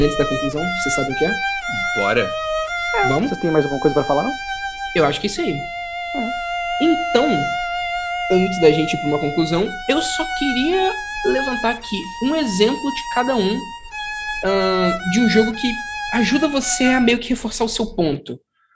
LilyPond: \new Staff \with { instrumentName = "violin" } { \time 4/4 \tempo 4 = 112 dis''4 f''4 g''4 f''4 | dis''4 f''4 g''2~ | g''2 f''2~ | f''1~ |
f''2 fis''2 | gis''2 ais''2~ | ais''2 gis''4 e''4 | fis''4 gis''2 fis''4 | }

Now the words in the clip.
antes da conclusão? Você sabe o que é? Bora. É, Vamos? Vocês têm mais alguma coisa para falar, não? Eu acho que é isso aí. É. Então, antes da gente ir para uma conclusão, eu só queria levantar aqui um exemplo de cada um uh, de um jogo que ajuda você a meio que reforçar o seu ponto.